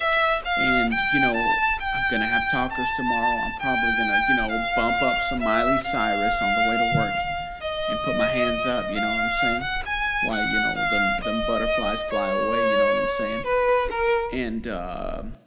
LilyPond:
\new Staff \with { instrumentName = "violin" } { \time 4/4 \tempo 4 = 134 e''4 f''4 g''4 a''4 | g''2 a''2 | g''2 f''2 | e''4 f''2.~ |
f''4 dis''2. | f''4. fis''8 gis''4 fis''4 | f''4 dis''2 cis''4~ | cis''2 b'4 ais'4 | }